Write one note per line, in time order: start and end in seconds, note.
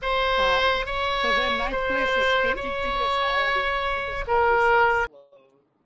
0.02 0.86 C5
0.86 1.70 C#5
1.71 2.55 C5
2.55 4.24 C#5
4.27 5.07 A#4